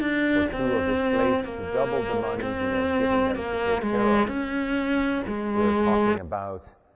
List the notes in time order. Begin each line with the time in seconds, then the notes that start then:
0.00 D4
0.52 C4
1.44 A#3
2.41 C4
3.35 A#3
3.82 G#3
4.27 C#4
5.27 G#3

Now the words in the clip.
for two of his slaves to double the money he has given them to take care of. We're talking about